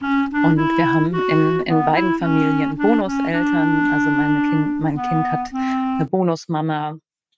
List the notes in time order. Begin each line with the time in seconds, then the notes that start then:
0.01 C#4
0.31 D4
0.55 E4
1.10 F#4
1.66 B3
1.92 E4
2.19 C#4
2.75 D4
3.04 C#4
3.30 D4
4.93 B3
5.51 C4